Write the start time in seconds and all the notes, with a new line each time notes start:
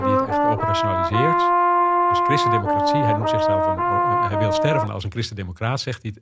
0.00 C4
0.29 D4
0.59 E4
1.12 F4
2.64 D4
3.22 D#4
3.77 F4
4.31 D#4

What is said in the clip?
die het echt operationaliseert. Dus christendemocratie, hij noemt zichzelf een, eh, hij wil sterven als een christendemocraat, zegt hij